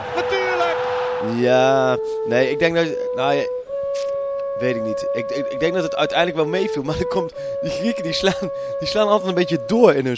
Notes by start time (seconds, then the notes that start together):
0.00 B4
1.38 A4
2.79 B4
3.66 C#5
6.38 A4
6.85 B4
7.33 C#5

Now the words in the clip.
Natuurlijk. Ja, nee, ik denk dat... Nou, ja, weet ik niet. Ik, ik, ik denk dat het uiteindelijk wel meeviel. Maar er komt, die Grieken die slaan, die slaan altijd een beetje door in hun